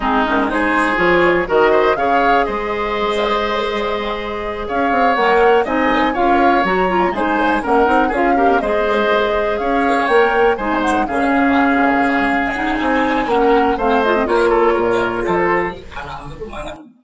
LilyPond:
<<
  \new Staff \with { instrumentName = "flute" } { \time 4/4 \tempo 4 = 122 gis'8 ais'8 c''4 cis''4 dis''4 | f''4 dis''2.~ | dis''4. f''4 fis''4 gis''8~ | gis''8 f''4 ais''4 gis''4 fis''8~ |
fis''8 f''4 dis''2 f''8~ | f''8 g''4 gis''8 fis''8 f''4.~ | f''4. fis''8 gis''4 fis''4 | f''8 dis''8 cis''2 c''4 | }
  \new Staff \with { instrumentName = "oboe" } { \time 4/4 dis'4 gis'2 ais'8 c''8 | cis''4 c''2.~ | c''4. cis''2 dis''8~ | dis''8 cis''2 c''4 ais'8~ |
ais'8 gis'8 ais'8 c''2 cis''8~ | cis''4. c''4 gis'4.~ | gis'2. ais'4 | c''4 ais'8 a'8 ais'4 a'4 | }
  \new Staff \with { instrumentName = "clarinet" } { \time 4/4 c'8 cis'8 dis'4 f'4 fis'4 | gis'1~ | gis'2~ gis'8 ais'4 dis'8~ | dis'8 f'4 fis'8 f'8 dis'4 cis'8 |
dis'8 f'8 g'8 gis'2~ gis'8~ | gis'8 ais'4 dis'4 cis'4.~ | cis'4. dis'4. cis'4 | c'8 f'16 c'16 f'2. | }
  \new Staff \with { instrumentName = "bassoon" } { \time 4/4 gis2 f4 dis4 | cis4 gis2.~ | gis4. cis'8 c'8 ais4 c'8~ | c'8 cis'4 fis4 gis4 ais8 |
c'8 cis'4 gis2 cis'8~ | cis'8 ais4 gis4 cis4.~ | cis2 c'4 ais4 | a4 ais4 ais,4 f4 | }
>>